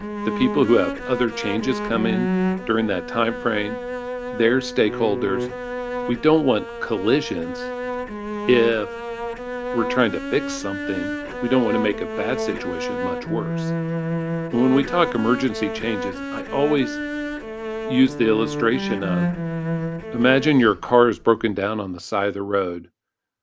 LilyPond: \new Staff \with { instrumentName = "cello" } { \time 4/4 \tempo 4 = 93 gis4 cis'8 b8 ais8 gis8 fis4 | b2.~ b8 b,8~ | b,8 b4 ais2 b8~ | b8 gis4 ais4 b4 cis'8~ |
cis'8 d'4 b4 a4 b8~ | b8 e2 a8 b8 cis'8 | a8 b8 cis'8 a8 d'4 a4 | d4 g8 f8 e4 a4 | }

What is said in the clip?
the people who have other changes come in during that time frame, their stakeholders. We don't want collisions if we're trying to fix something. We don't want to make a bad situation much worse. And when we talk emergency changes, I always use the illustration of imagine your car is broken down on the side of the road.